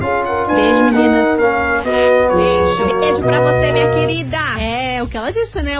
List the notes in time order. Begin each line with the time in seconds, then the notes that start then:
0.00 C#4 F4 G#4 F5
0.24 A#4 F#5
0.45 D4 B4 G#5
0.91 D#4 A#4 F#5
1.37 A#3 C#4 F5
1.83 B3 F#4 D#5
2.29 F3 G#4 C#5
2.75 F#3 A#3 F#4
3.21 B2 B3 D#5
3.70 A#3